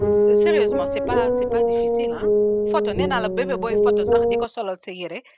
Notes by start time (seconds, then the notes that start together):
0.00 G#3
0.71 C#4
1.12 B3
1.48 A#3
2.19 G#3
2.96 F#3
3.69 G#3
4.07 A#3